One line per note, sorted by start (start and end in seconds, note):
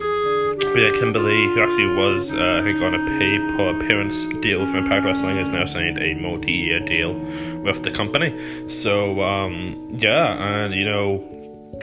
0.00 0.56 G#4
0.56 1.13 G4
1.15 2.26 F4
2.26 4.52 D#4
4.54 5.67 C#4
5.67 11.31 D#4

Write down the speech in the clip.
Yeah, Kimber Lee, who actually was, uh, I think, on a pay per appearance deal with Impact Wrestling, has now signed a multi year deal with the company. So, um, yeah, and you know,